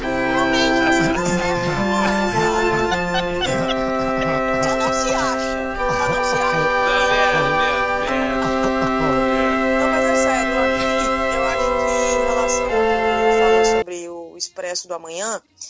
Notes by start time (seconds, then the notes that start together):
0.00 C3 E4 C5 G5
1.14 F3 F4 A5
1.75 G3
2.31 A3
2.89 F3
3.44 C4 G4 E5
5.75 B3 D5 G5
8.06 C4 C5 E5
11.55 B3
12.68 A3 A4 F5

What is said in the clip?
Realmente, você tá certo. Olha, cara. Entendeu? Só não se acha. Só não se acha mesmo, Oh, mesmo. Não, mas é sério, eu acho que, eu acho que em relação ao que o Ruivo falou sobre o Expresso do Amanhã,